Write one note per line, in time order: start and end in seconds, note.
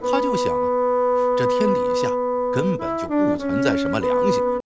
0.00 2.78 B3
2.78 3.08 E4
3.08 3.37 D4
3.37 3.99 C#4
4.00 4.60 B3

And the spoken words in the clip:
他就想啊，这天底下根本就不存在什么良心，